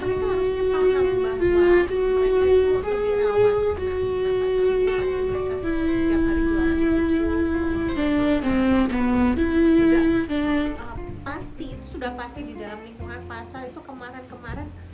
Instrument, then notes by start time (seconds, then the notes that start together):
viola
0.00 F#4
1.39 F4
1.88 F#4
2.83 G#4
3.78 F#4
5.62 E4
7.96 D4
8.42 C4
8.91 B3
9.36 E4
10.28 D4